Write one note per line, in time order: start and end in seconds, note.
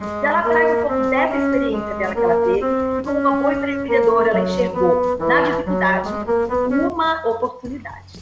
0.00 0.43 G#3
0.43 0.86 A#3
0.87 1.28 C4
1.28 1.71 C#4
1.71 2.14 G#3
2.15 2.58 A#3
2.60 3.03 C4
3.04 3.87 C#4
3.87 4.30 A#3
4.32 4.73 F#3
4.73 5.16 B3
5.18 5.62 E3
5.66 6.03 F#3
6.03 6.25 G#3
6.26 6.47 A#3
6.48 6.69 B3
6.69 6.90 C#4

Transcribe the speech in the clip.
Então, ela traz um pouco dessa experiência dela que ela teve e como uma boa empreendedora, ela enxergou na dificuldade uma oportunidade.